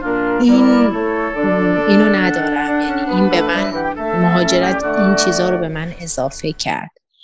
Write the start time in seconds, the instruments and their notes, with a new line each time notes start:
0.00 bassoon A#2, clarinet D4, oboe F4, flute A#4
0.46 bassoon G3, clarinet E4, oboe A#4, flute D5
0.91 bassoon A3, oboe A4, flute C#5
1.33 bassoon D3, clarinet D4, flute D5
2.19 flute F#5
2.66 bassoon D4
2.86 bassoon C#4
3.06 bassoon B3, oboe B4
3.29 bassoon A3
3.52 bassoon G3, flute E5
3.70 bassoon E3, oboe G4, flute F#5
3.83 flute G5
3.94 bassoon A3, oboe A4, flute E5
4.17 clarinet B3
4.36 bassoon A2, clarinet C#4
4.60 oboe G4
4.71 flute D5
4.80 bassoon D3, clarinet A3, oboe F#4